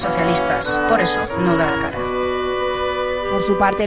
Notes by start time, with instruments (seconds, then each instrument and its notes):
0.00 bassoon E3, clarinet A#3, oboe C#4, flute F#4
0.62 bassoon D3, clarinet B3, oboe F#4, flute B4
0.95 oboe G#4
1.26 bassoon C#3, clarinet E4, oboe A#4, flute C#5
1.90 bassoon B2, clarinet F#4, oboe B4, flute D5
2.57 bassoon B3
3.19 clarinet G4